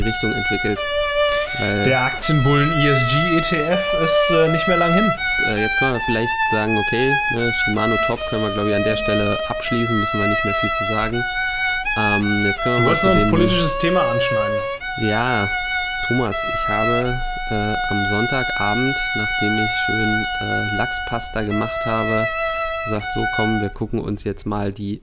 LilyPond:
\new Staff \with { instrumentName = "violin" } { \time 4/4 \tempo 4 = 81 fis''4 d''4 fis''4 e''4~ | e''4 d''4 e''4 fis''8 g''8 | a''4 gis''4 fis''8 e''8 dis''4~ | dis''4 e''2 fis''4 |
gis''8 fis''8 e''4 cis''2 | fis''2 e''4 fis''4~ | fis''1~ | fis''4 e''2 fis''4 | }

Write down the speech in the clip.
Richtung entwickelt. Der Aktienbullen ESG ETF ist äh, nicht mehr lang hin. Äh, jetzt können wir vielleicht sagen, okay, ne, Shimano Top können wir, glaube ich, an der Stelle abschließen, müssen wir nicht mehr viel zu sagen. Ähm, jetzt können wir du wolltest noch ein politisches Thema anschneiden. Ja, Thomas, ich habe äh, am Sonntagabend, nachdem ich schön äh, Lachspasta gemacht habe, gesagt, so komm, wir gucken uns jetzt mal die